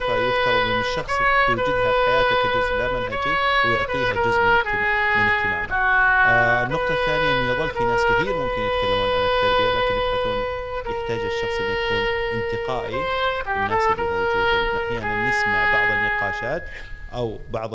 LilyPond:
\new Staff \with { instrumentName = "oboe" } { \time 4/4 \tempo 4 = 116 b'2 cis''4 b'4~ | b'2 cis''4. b'8 | ais'4 gis'2 fis'4~ | fis'4 b'2 ais'4 |
b'1~ | b'4 ais'2.~ | ais'4 c''4 g'8 a'8 ais'4~ | ais'4 gis'2. | }